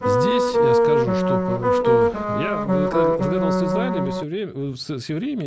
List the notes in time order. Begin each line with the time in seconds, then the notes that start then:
0.01 B3
0.52 A#3
1.05 F#3
1.61 B3
1.83 A#3
2.13 G#3
2.66 F#3
2.90 E3
3.18 F#3